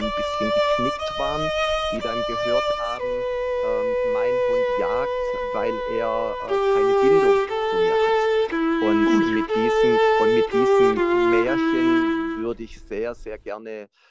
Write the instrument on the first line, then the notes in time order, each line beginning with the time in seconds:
violin
0.00 D5
0.99 D#5
2.00 D5
2.99 B4
6.47 G4
7.49 A4
8.51 E4
9.48 A4
10.50 G4
10.96 F4
11.46 E4